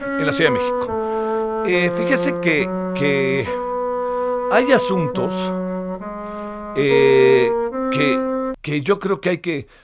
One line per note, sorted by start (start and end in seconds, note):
0.00 0.42 C#4
0.44 0.86 B3
0.86 1.70 A3
1.70 2.56 F3
2.57 3.43 F#3
3.44 5.13 B3
5.13 5.98 F#3
5.99 6.85 G#3
6.88 7.71 A#3
7.71 8.54 C4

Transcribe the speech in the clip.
en la Ciudad de México. Eh, fíjese que, hay asuntos eh, que, que, yo creo que hay que